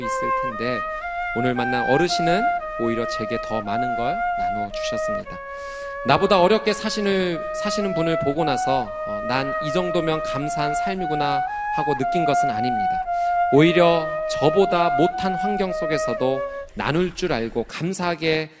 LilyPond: \new Staff \with { instrumentName = "flute" } { \time 4/4 \tempo 4 = 115 c''4 dis''4 f''4 g''4 | f''4 dis''2 f''4~ | f''4 dis''4 cis''2~ | cis''2 dis''4 e''4 |
fis''4 dis''2. | f''4 fis''4 gis''4 f''4 | fis''4 f''4 dis''2 | f''4 fis''4 dis''4 cis''4 | }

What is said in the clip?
있을 텐데, 오늘 만난 어르신은 오히려 제게 더 많은 걸 나누어 주셨습니다. 나보다 어렵게 사시는, 사시는 분을 보고 나서 어, 난이 정도면 감사한 삶이구나 하고 느낀 것은 아닙니다. 오히려 저보다 못한 환경 속에서도 나눌 줄 알고 감사하게